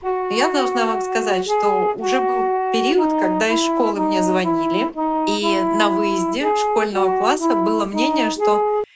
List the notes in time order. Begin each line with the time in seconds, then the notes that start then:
0.02 F#4
1.45 G#4
1.98 F#4
2.95 D#4
3.45 E4
3.94 D#4
4.41 E4
4.93 D#4
5.39 E4
6.39 G#4
6.90 F#4
7.37 E4
7.91 D#4
8.36 G#4